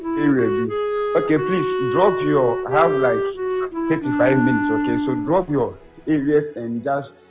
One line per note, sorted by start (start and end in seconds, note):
0.00 0.33 E4
0.34 0.67 F#4
0.67 1.33 G#4
1.34 2.67 F#4
2.67 3.33 G4
3.33 3.67 F#4
3.71 4.01 E4
4.01 5.34 D4